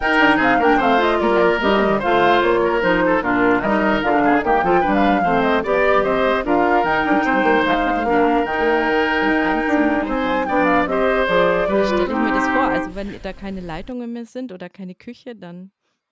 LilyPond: <<
  \new Staff \with { instrumentName = "flute" } { \time 4/4 \tempo 4 = 149 g''4 f''8 g''8 f''8 dis''8 d''4 | dis''4 f''4 cis''4 c''4 | ais'4 dis''4 f''4 g''4~ | g''16 f''4~ f''16 dis''8 d''4 dis''4 |
f''4 g''2 f''4~ | f''4 g''2.~ | g''4 gis''4 g''8 f''8 dis''4 | d''2 c''2 | }
  \new Staff \with { instrumentName = "oboe" } { \time 4/4 ais'4 gis'8 ais'8 c''4 ais'4~ | ais'4 c''4. ais'4 a'8 | f'4 ais'4. gis'8 g'8 a'8 | b'4 c''4 d''4 c''4 |
ais'2 c''2 | ais'1~ | ais'4 c''4 d''4 c''4~ | c''4 b'4 g'2 | }
  \new Staff \with { instrumentName = "clarinet" } { \time 4/4 dis'4. d'8 c'8 f'4. | g'4 f'2 dis'4 | d'4 dis'4 f'16 d'8. ais8 f'8 | d'4 c'4 g'2 |
f'4 dis'2. | d'4 dis'2.~ | dis'2 d'4 g'4 | gis'4 g'8 f'8 dis'2 | }
  \new Staff \with { instrumentName = "bassoon" } { \time 4/4 dis'8 d'8 c'8 ais8 a4 ais4 | g4 a4 ais4 f4 | ais,4 g4 d4 dis8 f8 | g4 a4 b4 c'4 |
d'4 dis'8 d'8 c'8 ais8 gis4 | ais4 dis2 dis'4 | d'4 c'4 b4 c'4 | f4 g4 c'2 | }
>>